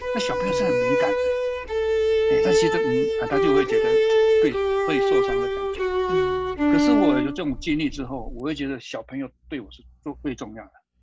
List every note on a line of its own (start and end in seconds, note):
0.00 1.64 B4
1.68 3.30 A4
3.30 3.69 G4
3.69 4.51 A4
4.52 5.75 G4
5.78 6.56 F#4
6.56 7.38 D4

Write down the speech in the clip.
那小朋友是很敏感的，哎，他其实嗯啊，他就会觉得对会受伤的感觉。嗯，可是我有这种经历之后，我会觉得小朋友对我是最最重要的